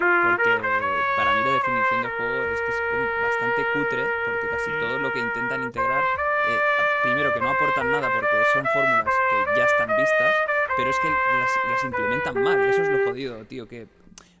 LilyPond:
\new Staff \with { instrumentName = "trumpet" } { \time 4/4 \tempo 4 = 146 f'4 ais'8 c''8 cis''2 | c''4 ais'2.~ | ais'1~ | ais'2 c''4 d''4~ |
d''2 c''4 ais'8 c''8 | d''4 e''4 c''4 d''4 | dis''4. d''8 c''2~ | c''4 b'4 g'2 | }